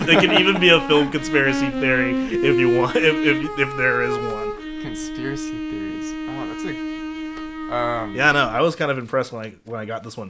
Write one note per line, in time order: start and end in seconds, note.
0.01 0.56 D#4
0.56 1.14 C#4
1.17 1.43 D#4
1.43 1.71 C#4
1.71 2.28 C4
2.30 2.87 F4
2.88 3.43 D#4
3.43 4.57 G#4
4.58 8.58 D#4